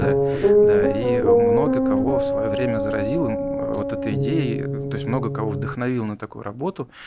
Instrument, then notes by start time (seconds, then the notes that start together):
tuba
0.00 C#3
0.42 G#3
0.82 C#4
1.02 B3
1.24 A#3
1.65 C4
2.07 C#4
4.11 C#3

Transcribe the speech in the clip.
да. Да, и много кого в свое время заразил им вот этой идеей, то есть много кого вдохновил на такую работу,